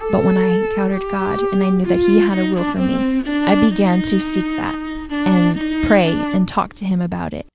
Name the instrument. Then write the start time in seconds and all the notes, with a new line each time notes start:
viola
0.00 A4
0.91 G4
1.85 F4
2.31 D#4
2.58 D4
2.76 C4
3.25 D4
3.70 D#4
5.09 D4
5.55 D#4
6.02 D4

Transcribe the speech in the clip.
But when I encountered God and I knew that He had a will for me, I began to seek that and pray and talk to him about it.